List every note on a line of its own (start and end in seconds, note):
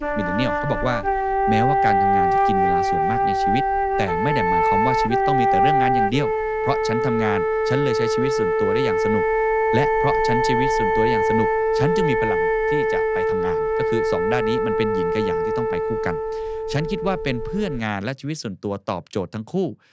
0.00 1.02 D4
1.02 4.06 G4
4.06 5.08 A4
5.08 6.10 G4
6.11 17.80 A4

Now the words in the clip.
มิเลเนียลก็บอกว่าแม้ว่าการทำงานจะกินเวลาส่วนมากในชีวิตแต่ไม่ได้หมายความว่าชีวิตต้องมีแต่เรื่องงานอย่างเดียวเพราะฉันทำงานฉันเลยใช้ชีวิตส่วนตัวได้อย่างสนุก และเพราะฉันชีวิตส่วนตัวได้อย่างสนุก ฉันจึงมีพลังที่จะไปทำงาน ก็คือ 2 ด้านนี้มันเป็นหยินกับหยางที่ต้องไปคู่กัน ฉันคิดว่าเป็นเพื่อนงานและชีวิตส่วนตัวตอบโจทย์ทั้งคู่